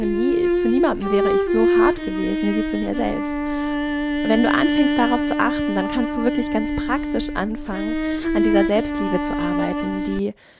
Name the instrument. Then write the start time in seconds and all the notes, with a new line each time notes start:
viola
0.01 F4
1.01 G4
1.46 F4
1.96 D#4
2.92 D4
7.72 D#4
8.23 E4
8.73 D4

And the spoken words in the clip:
Nie, zu niemandem wäre ich so hart gewesen wie zu mir selbst. Wenn du anfängst darauf zu achten, dann kannst du wirklich ganz praktisch anfangen, an dieser Selbstliebe zu arbeiten, die,